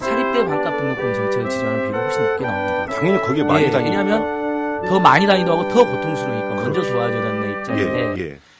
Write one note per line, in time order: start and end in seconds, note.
0.00 0.47 C4
0.00 0.46 E4
0.00 0.70 G4
0.00 0.48 C5
0.47 0.95 B3
0.47 0.95 D4
0.47 1.43 D5
0.70 0.94 A4
0.97 1.45 G3
0.97 1.92 G4
0.97 1.43 B4
1.43 1.92 C4
1.43 2.37 C5
1.43 1.91 E5
1.92 2.14 B3
1.92 2.40 A4
1.92 2.40 F#5
2.14 2.37 A3
2.37 2.85 B3
2.37 2.88 D4
2.37 2.85 B4
2.37 2.87 G5
2.87 3.35 C#4
2.87 3.34 E4
2.87 5.28 A4
2.87 3.35 E5
3.34 6.70 D4
3.34 4.79 D4
3.34 4.82 F#5
4.81 5.28 F#3
4.81 5.29 A5
5.28 7.66 G3
5.28 7.69 B4
5.28 6.73 G5
6.73 8.16 G4
6.73 7.68 D5
7.66 7.90 C4
7.66 8.16 C5
7.66 8.16 D#5
7.92 8.16 D4